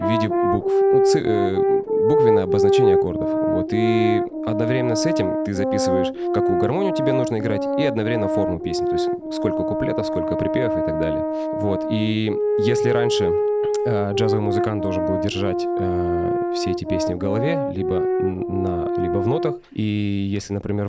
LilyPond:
\new Staff \with { instrumentName = "horn" } { \time 4/4 \tempo 4 = 98 e'8 f'8 g'4 f'8 g'8 a'4 | g'4 dis'4 f'4 dis'4~ | dis'4 c'4 f'4 dis'4 | cis'4 dis'4 f'4 dis'4~ |
dis'1 | gis'2. g'8 f'8 | dis'4 f'2~ f'8 dis'8 | cis'4 fis'4 f'2 | }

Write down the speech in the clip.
виде букв, ну, ци, э, буквенное обозначение аккордов. Вот, и одновременно с этим ты записываешь, какую гармонию тебе нужно играть, и одновременно форму песни, то есть сколько куплетов, сколько припевов и так далее. Вот, и если раньше джазовый музыкант должен был держать э, все эти песни в голове, либо, на, либо в нотах. И если, например,